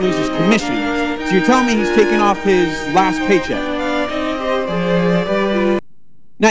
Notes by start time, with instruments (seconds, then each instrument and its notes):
0.00 cello C4, viola D#4, violin G4 D#5
0.30 violin D#4, viola G#4
0.59 cello A#3, viola D4, violin A#4 F5
1.17 cello D#4, viola D#4, violin G5
1.74 cello D4, viola F4, violin G#5
2.33 cello D#4, viola D#4, violin G5
3.19 violin C5
3.50 cello B3, viola D4, violin D5
3.78 violin F5
4.08 cello C4, viola D#4, violin D#5
4.38 viola G4, violin C5
4.66 cello F3, viola G#4, violin D5
5.25 cello G3, viola G4, violin B4
5.52 viola F4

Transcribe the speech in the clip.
lose his commissions. So you're telling me he's taking off his last paycheck. Now,